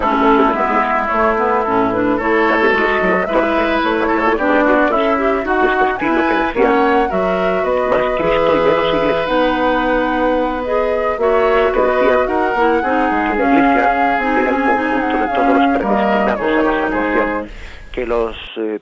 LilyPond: <<
  \new Staff \with { instrumentName = "flute" } { \time 4/4 \tempo 4 = 110 a'4 e''4 cis''8 b'8 a'8 b'8 | cis''4 dis''4 e''4 cis''4 | d''4 e''4 fis''4 gis''4 | fis''4 e''4 dis''4 e''4~ |
e''4 fis''2~ fis''8 dis''8~ | dis''8 e''4 dis''4 fis''4.~ | fis''8 f''4. gis''4. fis''8 | f''4 dis''4 cis''4 c''4 | }
  \new Staff \with { instrumentName = "oboe" } { \time 4/4 e'1 | a'2 b'4. a'8 | g'8 fis'8 e'4 fis'4 b'4 | cis''4 ais'4 b'2~ |
b'1~ | b'8 cis''4 b'4 ais'4 gis'8~ | gis'1~ | gis'4 ais'4 gis'8 g'8 gis'4 | }
  \new Staff \with { instrumentName = "clarinet" } { \time 4/4 cis'4 b4 a8 b8 cis'8 d'8 | e'4 fis'4 e'2 | d'4 a'8 g'8 fis'4 e'4 | cis'4 fis'2 gis'4~ |
gis'4 dis'2~ dis'8 gis'8~ | gis'8 fis'2~ fis'8 e'8 dis'8~ | dis'8 cis'4. dis'8 cis'8 dis'4 | cis'4 ais4 dis'2 | }
  \new Staff \with { instrumentName = "bassoon" } { \time 4/4 a4 gis4 a4 a,4 | a4 gis8 fis8 gis4 a4 | b4 cis'4 dis'4 e'4 | ais4 fis4 b4 e4~ |
e4 b2.~ | b8 ais4 b4 dis'8 ais8 c'8 | gis8 cis'4. c'2 | cis'4 g4 dis4 gis4 | }
>>